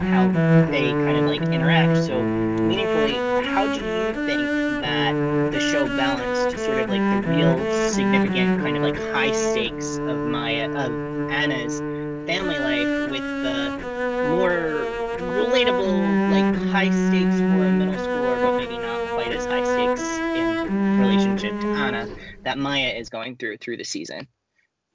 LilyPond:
\new Staff \with { instrumentName = "cello" } { \time 4/4 \tempo 4 = 87 fis8 e8 d4 e4 a,4 | a8 b8 cis'8 a8 d'4 d4 | d'8 cis'8 b8 a8 g8 e8 a8 g8 | fis8 d8 a4 d2~ |
d2 d'4 cis'4 | b4 ais4 b4 g4 | fis2 b4 ais4 | b4 e'4 g4 gis4 | }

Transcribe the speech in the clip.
how they kind of like interact so meaningfully, how do you think that the show balanced sort of like the real significant kind of like high stakes of Maya of Anna's family life with the more relatable, like high stakes for a middle schooler, but maybe not quite as high stakes in relationship to Anna that Maya is going through through the season.